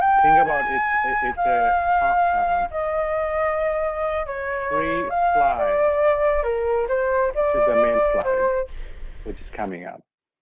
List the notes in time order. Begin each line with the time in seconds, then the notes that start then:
0.00 G5
0.44 G#5
1.36 F5
2.70 D#5
4.26 C#5
5.09 F5
5.57 D5
6.42 A#4
6.88 C5
7.34 D5
8.23 C5